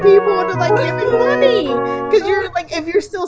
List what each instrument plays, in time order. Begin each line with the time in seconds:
0.00 tuba F#3, trombone F#4, horn A#4, trumpet C#5
0.26 trombone E4
0.52 tuba B2, trombone D#4, horn F#4, trumpet B4
1.10 tuba B3, trombone B3, trumpet D#5
1.65 tuba A#3, trombone C#4, trumpet C#5